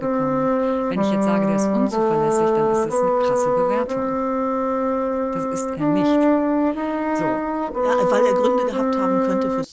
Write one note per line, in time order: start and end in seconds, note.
0.00 0.95 C4
0.95 1.90 G3
1.90 2.87 A3
2.89 3.86 B3
3.86 5.78 C4
5.78 6.74 D4
6.74 7.71 D#4
7.73 8.70 B3
8.71 9.64 C4